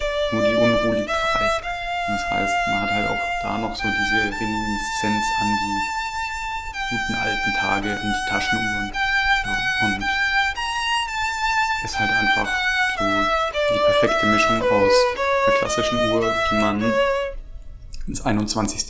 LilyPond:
\new Staff \with { instrumentName = "violin" } { \time 4/4 \tempo 4 = 111 d''2 e''4 f''4~ | f''2. g''4 | a''1~ | a''8 g''2 fis''4.~ |
fis''8 g''4 fis''4 g''4 ais''8~ | ais''8 a''4. g''4 fis''4 | e''4 d''4 e''4 b'4 | cis''4 dis''4 e''4 cis''4 | }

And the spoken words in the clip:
nur die Unruhe liegt frei. Das heißt, man hat halt auch da noch so diese Reminiszenz an die guten alten Tage, an die Taschenuhren. Ja. Und ist halt einfach so die perfekte Mischung aus einer klassischen Uhr, die man ins 21.